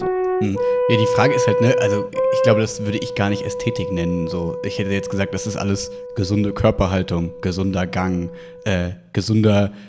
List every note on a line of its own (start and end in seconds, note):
0.00 0.49 F#4
0.54 2.12 B4
2.13 2.65 C5
2.65 8.96 B4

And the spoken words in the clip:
So. Hm. Ja, die Frage ist halt, ne, also ich glaube, das würde ich gar nicht Ästhetik nennen. So, ich hätte jetzt gesagt, das ist alles gesunde Körperhaltung, gesunder Gang, äh, gesunder